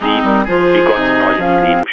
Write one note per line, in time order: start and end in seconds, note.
0.00 0.23 G#3
0.00 0.47 C4
0.00 0.43 D#4
0.00 0.22 G#4
0.23 0.46 G3
0.23 0.47 A#4
0.43 0.93 F3
0.43 0.92 F4
0.43 1.83 G#4
0.43 0.93 C5
0.92 1.37 C3
0.92 1.38 D#4
0.92 1.40 D#5
1.37 1.83 F3
1.37 1.62 C#4
1.37 1.83 F5
1.65 1.83 C4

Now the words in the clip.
sieht, wie Gott neues Leben